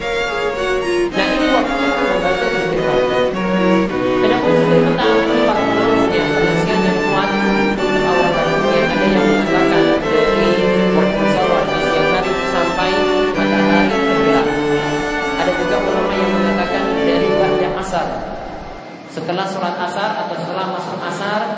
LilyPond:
<<
  \new Staff \with { instrumentName = "violin" } { \time 4/4 \tempo 4 = 108 f''4 fis''8 ais''8 gis''8 fis''8 f''4 | fis''4 dis''4 cis''4 b'4~ | b'4 cis''8 d''8 e''4 fis''4 | a''4 g''4 a''4 g''4~ |
g''8 f''8 e''8 d''8 e''4 d''4~ | d''4 g''4 a''2 | g''4 e''4 fis''2~ | fis''4 e''4. d''4. | }
  \new Staff \with { instrumentName = "violin" } { \time 4/4 cis''2 dis''4 cis''4~ | cis''4 b'4 ais'4 fis'4 | gis'4 e'4 a'2~ | a'4 ais'4 d''4. c''8 |
b'8 a'8 g'4 c''2 | b'8 c''8 d''4 e''4 d''4 | b'4 a'2. | b'2 a'2 | }
  \new Staff \with { instrumentName = "viola" } { \time 4/4 ais'8 gis'8 fis'8 f'8 dis'4 gis'4 | fis'2~ fis'8 e'8 dis'4 | b4 a8 b8 cis'4 d'4~ | d'2 fis'4 g'4 |
d'4 e'4 a'2 | g'2. fis'4 | d'4 cis'4 d'2~ | d'2 cis'4 fis'4 | }
  \new Staff \with { instrumentName = "cello" } { \time 4/4 ais2 c'4 cis'8 b8 | ais4 b4 fis4 b,4 | e4 a4 a,4 d8 e8 | fis8 d8 g4 d'8 c'8 b8 a8 |
g4 c'8 b8 a8 g8 fis4 | g8 a8 b4 c'4 d'4 | g4 a4 d4 d'8 cis'8 | b8 a8 g4 a4 d4 | }
>>